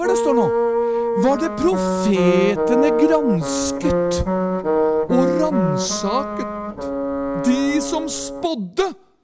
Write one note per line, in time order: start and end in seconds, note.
0.03 1.28 A#3
1.28 1.70 G#3
1.71 2.13 F#3
2.13 2.54 F3
2.54 3.38 D#3
3.39 3.81 C#3
3.81 4.23 F3
4.24 4.62 F#3
4.62 5.05 D#3
5.08 5.49 F3
5.49 5.88 F#3
5.88 6.73 G#3
6.76 8.45 C#3